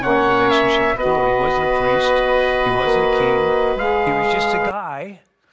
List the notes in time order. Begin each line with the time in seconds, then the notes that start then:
0.00 A#3 C#4 C#5 F#5
0.50 E5
0.95 B3 F#4 B4 D#5
2.84 A#3
3.76 G#3 G#4 F5